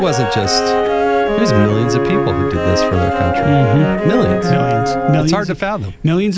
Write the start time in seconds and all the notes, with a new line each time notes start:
0.00 A#3 A#4 C#5 F#5
0.42 C4 G#4 D#5
0.86 C#4 F5
1.04 C#5
1.27 G#3 D#5
1.46 F#4 C5
1.67 C#3 F4 G#4 C#5
2.53 C4 D#4 D#5
2.92 C#4 F5
3.12 C4
3.35 A#3 A#4
3.60 G#3
3.79 F#3 D#5
3.98 G#3 C4 G#4
4.20 F#3
4.41 F3 C#4 F5
4.62 C#3
4.87 C4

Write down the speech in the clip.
wasn't just it was millions of people who did this for their country millions Millions. Millions. hard to fathom. Millions